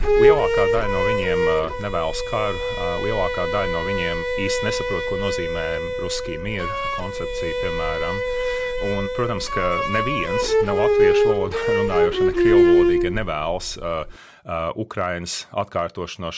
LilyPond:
\new Staff \with { instrumentName = "viola" } { \time 4/4 \tempo 4 = 146 gis'4 ais'4 b'4 ais'4 | b'1~ | b'1~ | b'1 |
cis''4 b'2.~ | b'2. cis''4~ | cis''4 b'8 a'8 gis'2 | ais'4 gis'8 fis'8 f'2 | }